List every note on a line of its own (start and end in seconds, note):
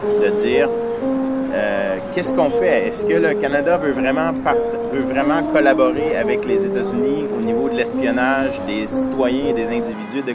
0.01 0.50 G#3
0.51 1.00 A#3
1.00 1.48 C4
1.48 2.22 C#4
2.25 2.49 C4
2.49 2.97 A#3
2.97 3.46 G#3
3.49 3.94 C#4
3.94 4.43 C4
4.49 4.96 A#3
4.96 5.18 C4
5.18 5.43 D4
5.43 5.93 D#4
5.96 6.19 A#3
6.19 6.44 G#3
6.46 6.94 G3
6.94 7.43 G#3
7.44 7.92 A#3
7.92 8.40 C4
8.40 8.90 C#4
8.91 9.41 C4
9.42 9.92 A#3